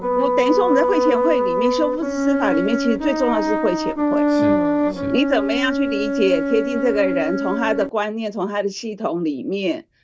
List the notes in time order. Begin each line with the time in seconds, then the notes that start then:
0.00 B3
2.00 C#4
2.99 D#4
3.95 D4
4.94 C#4